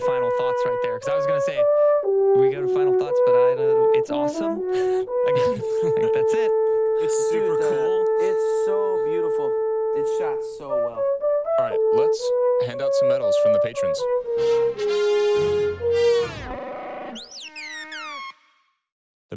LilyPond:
\new Staff \with { instrumentName = "horn" } { \time 4/4 \tempo 4 = 118 b'2 cis''4 d''4 | g'4 fis'4 b'4 a'4 | d'8 e'8 fis'4 b'4 a'4~ | a'1~ |
a'1~ | a'4 d''8 cis''8 d''8 e''8 a'4 | b'4 cis''4 d''4 cis''8 b'8 | ais'4 gis'2 ais'4 | }